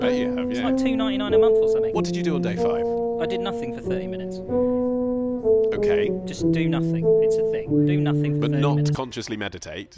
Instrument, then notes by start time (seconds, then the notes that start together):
tuba
0.00 B3
0.63 C4
1.29 A3
1.93 F3
2.56 A#3
3.84 F#3
4.48 B3
5.43 A3
5.75 G#3
6.05 F#3
6.40 E3
7.02 A3
7.67 D3